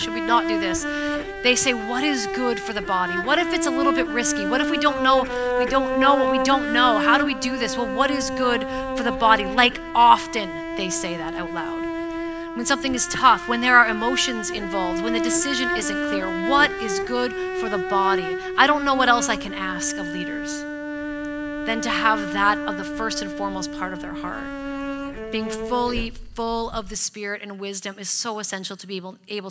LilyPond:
\new Staff \with { instrumentName = "cello" } { \time 4/4 \tempo 4 = 74 e'4 d'8 g'2 f'8 | e'4 d'4 c'8 b8 c'4 | d'4 c'2. | e'1 |
f'2 e'4 f'8 d'8 | e'8 g'8 fis'2 cis'4 | d'1~ | d'2 cis'4 a4 | }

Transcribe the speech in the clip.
Should we not do this? They say, what is good for the body? What if it's a little bit risky? What if we don't know, we don't know what we don't know? How do we do this? Well, what is good for the body? Like often they say that out loud. When something is tough, when there are emotions involved, when the decision isn't clear, what is good for the body? I don't know what else I can ask of leaders than to have that of the first and foremost part of their heart being fully full of the Spirit and wisdom is so essential to be able, able